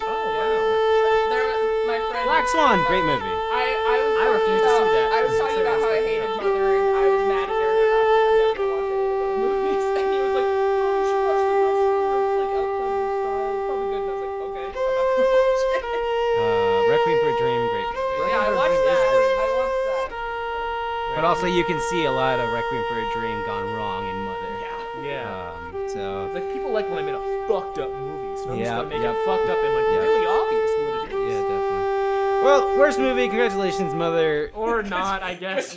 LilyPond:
\new Staff \with { instrumentName = "violin" } { \time 4/4 \tempo 4 = 56 a'2 b'4 a'4~ | a'2 g'4 a'4 | g'1~ | g'4.~ g'16 c''4 ais'4~ ais'16~ |
ais'8. c''2 ais'4~ ais'16~ | ais'1 | g'2. a'4~ | a'4 g'2. | }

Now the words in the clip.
Oh Yeah. wow! Uh, there, my friend. Black Swan, my- great movie. I, I was I talking refuse to about, see that, I was 'cause the talking about how I hated up. Mother and I was mad at Darren Aronofsky and I'm never gonna watch any of his other movies. And he was like, "No, you should watch The Wrestler. It's like outside of his style. It's probably good." And I was like, "Okay, I'm not gonna watch it." Uh, Requiem for a Dream, great movie. Requiem yeah, for I a watched Dream is that. great. I watched that, but But also, you can see a lot of Requiem for a Dream gone wrong in Mother. yeah. yeah. Um, so it's like people like when I made a fucked up movie, so I'm just gonna make yep. it fucked up and like Yep. really obvious what it is. yeah, definitely. Well, worst movie. Congratulations, Mother. Or not, I guess.